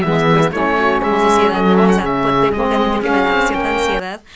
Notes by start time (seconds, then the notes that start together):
0.00 E3 B3 G#4 E5
0.51 A3 C#4 E4 C#5
0.79 F#4
1.02 G#3 G#4 E5
1.51 F#3 A4 D#5
1.76 E5
1.88 F#5
2.00 C#3 G#4 E5
2.52 G#3 C4 D#5
3.01 C#4 F5
3.27 C4
3.53 A#3 A#4 G5